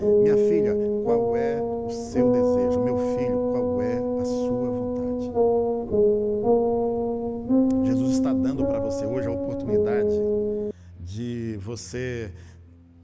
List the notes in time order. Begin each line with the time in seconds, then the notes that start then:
0.00 G#3
1.05 A#3
2.15 B3
5.33 A#3
5.91 G#3
6.43 A#3
7.48 C4
8.58 C#4
9.67 G#3